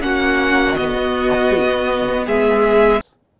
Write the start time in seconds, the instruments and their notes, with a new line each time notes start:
0.00 cello A#3, viola C#4, violin F#4 F#5
0.75 cello B3, viola B3, violin D#5
2.25 cello G#3, violin G#4 E5